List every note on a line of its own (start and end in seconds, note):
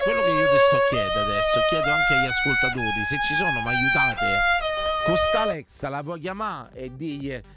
0.00 0.92 C#5
0.92 1.83 D#5
1.83 2.27 F5
2.27 2.73 F#5
2.77 3.66 G#5
3.66 4.12 G5
4.17 4.60 F5
4.60 5.53 D#5